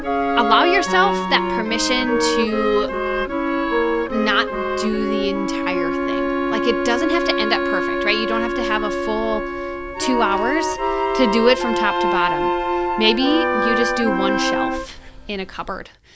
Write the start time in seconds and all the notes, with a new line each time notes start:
0.00 C#4 G#4 C#5 F5
0.84 F#3 F#4 A#5
1.27 F4
1.64 G#3 D#4 C5 G#5
2.05 A#3 C#5
2.46 C4 G#4 D#5
2.87 G#3 F#4 C5
3.26 C#4 E4 C#5
3.69 A#3
4.07 C4 G#4 D#5
4.46 G#3 F#4 C5
4.90 C#4 C#5
5.30 E4
5.69 F4
9.95 D#4 F#4 A#5
10.76 E4 G4 C5
11.55 F4 A5
13.18 B3 D5 G5
13.99 C4 E4 C5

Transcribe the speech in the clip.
Allow yourself that permission to not do the entire thing. Like it doesn't have to end up perfect, right? You don't have to have a full two hours to do it from top to bottom. Maybe you just do one shelf in a cupboard,